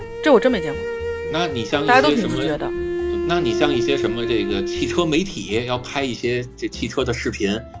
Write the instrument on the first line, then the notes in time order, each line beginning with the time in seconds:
viola
0.00 A#4
1.70 G#4
2.14 D#4
2.59 F4